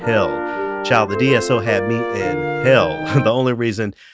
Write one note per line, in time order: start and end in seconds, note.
0.00 0.55 A#3
0.00 1.10 D4
0.00 0.54 F4
0.00 1.07 A#4
0.54 1.10 G3
0.54 1.09 G4
1.07 1.65 A3
1.07 1.64 C4
1.07 2.76 F4
1.07 1.62 C5
1.64 3.01 A#3
1.64 2.20 A#3
1.64 2.19 D5
2.19 2.76 D3
2.19 2.74 F5
2.76 3.29 D#3
2.76 3.29 D#4
2.76 3.29 G5
3.07 3.29 C4